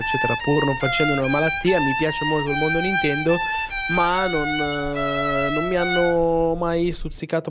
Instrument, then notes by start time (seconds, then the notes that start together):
violin
0.00 A5
0.40 A#5
0.80 F5
1.23 G5
1.66 A5
2.06 A#5
2.46 G5
3.28 A5
3.69 G5
4.11 F#5
4.95 E5
5.76 F#5